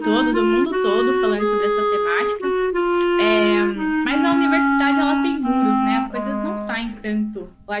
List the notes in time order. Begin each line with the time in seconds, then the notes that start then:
0.00 D#4
0.32 F4
0.70 F#4
1.36 G#4
2.39 F#4
2.72 F4
3.74 D#4
4.07 C#4
5.40 C4
6.10 G#3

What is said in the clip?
todo, do mundo todo, falando sobre essa temática. É, mas a universidade, ela tem muros, né? As coisas não saem tanto lá